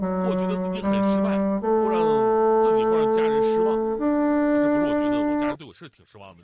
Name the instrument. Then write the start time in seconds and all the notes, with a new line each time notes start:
bassoon
0.00 F#3
0.82 G3
1.61 A3
3.97 D4